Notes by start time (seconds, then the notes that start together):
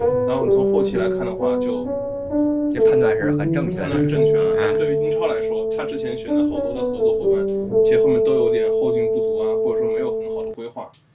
0.00 B3
0.46 G3
0.94 F#3
1.39 B3
1.85 C#4
2.30 D4
2.77 A3
3.19 D3
3.42 E3
3.65 F#3
3.91 D3
4.13 A3
6.27 D4
6.54 C#4
6.75 B3
6.98 A3
7.22 G3
7.70 A3